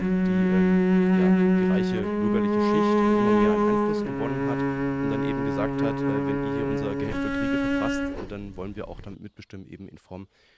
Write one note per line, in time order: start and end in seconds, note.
0.00 2.02 F#3
2.02 4.05 G#3
4.05 7.10 C#3
7.11 8.13 C#4